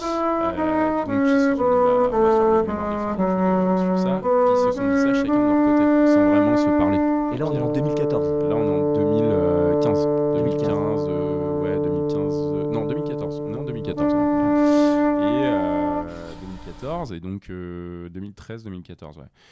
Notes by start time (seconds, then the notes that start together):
0.00 E4
0.56 D#4
1.06 C#4
1.56 B3
2.11 A3
2.66 G#3
3.16 F#3
4.21 B3
4.74 C#4
5.26 D4
7.39 D3
13.95 D4